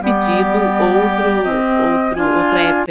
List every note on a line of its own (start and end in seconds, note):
0.00 1.44 G3
0.00 1.43 B3
0.00 2.16 G4
0.00 1.43 D5
1.43 2.14 C4
1.43 2.15 C4
1.43 2.13 D#5
2.13 2.86 D4
2.13 2.86 F4
2.13 2.85 G#5
2.20 2.86 F4